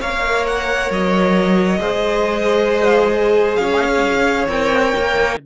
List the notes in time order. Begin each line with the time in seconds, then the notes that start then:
0.00 A#3 A#4 C#5 F5
0.46 F#5
0.90 F#3 D#5
1.78 G#3 G#4 C5
3.55 C#4 C#5 F5
4.48 C4 A#4 G5
4.96 A#3